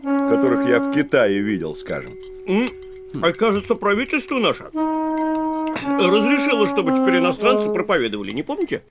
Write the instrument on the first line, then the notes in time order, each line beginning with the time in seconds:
saxophone
0.00 C#4
1.04 F#4
4.70 D#4
5.79 C#4
6.82 C4
7.35 G#3